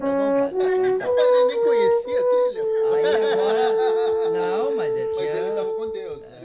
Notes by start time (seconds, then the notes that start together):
0.00 C#4
0.51 F#4
1.04 B4
1.53 A#4
2.04 B4
2.54 A4